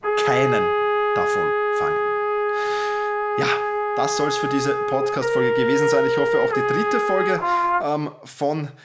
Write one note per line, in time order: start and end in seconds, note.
0.03 5.21 G#4
5.21 6.51 A#4
6.51 7.38 G#4
7.41 7.82 F4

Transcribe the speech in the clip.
keinen davon fangen. Ja, das soll es für diese Podcast-Folge gewesen sein. Ich hoffe, auch die dritte Folge ähm, von